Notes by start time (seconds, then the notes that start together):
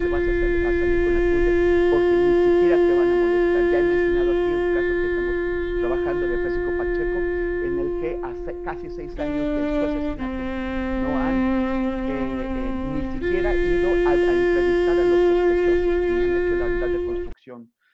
0.00 F4
9.17 D4
10.17 C4
13.22 F4